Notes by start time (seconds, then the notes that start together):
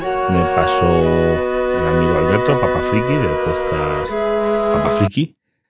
0.00 A#3 F#4 C#5 F#5
1.01 B3 B4 D#5
3.06 A#3
4.08 G#3 G#4 E5